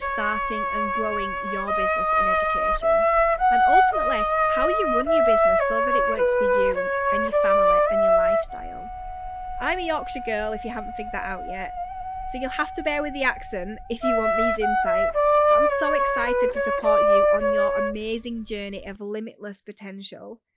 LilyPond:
\new Staff \with { instrumentName = "flute" } { \time 4/4 \tempo 4 = 107 cis''2. dis''4~ | dis''4 e''4 fis''4 dis''4~ | dis''4 e''4 cis''4 b'4 | cis''4 d''4 e''4 fis''4~ |
fis''1~ | fis''1~ | fis''4 e''4 fis''8 e''8 d''4 | cis''4 b'8 cis''8 d''4 cis''4 | }